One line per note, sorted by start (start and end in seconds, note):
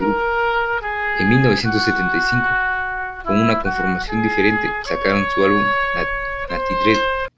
0.00 0.81 A#4
0.81 1.62 G#4
1.63 3.24 F#4
3.24 3.63 E4
3.63 4.04 F#4
4.07 4.86 G#4
4.86 6.48 C#5
6.48 7.28 C5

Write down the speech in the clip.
grupo. En 1975, con una conformación diferente, sacaron su álbum Natty Dread